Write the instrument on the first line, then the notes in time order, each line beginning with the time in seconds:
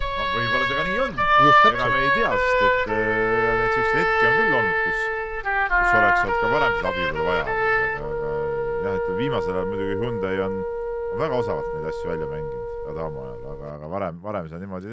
oboe
0.00 C#5
1.17 D5
1.73 C#5
2.30 B4
2.87 A4
5.44 G4
5.69 F4
6.27 A#4
6.83 C5
7.14 A#4
7.45 A4
8.00 A#4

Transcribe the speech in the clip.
no võib-olla see ka nii on. ega me ei tea, sest et äh, ega neid niisuguseid hetki on küll olnud, kus kus oleks olnud ka varem seda abi võib-olla vaja, aga, aga jah, ütleme viimasel ajal muidugi Hyundai on on väga osavalt neid asju välja mänginud Adamo ajal, aga, aga varem, varem seda niimoodi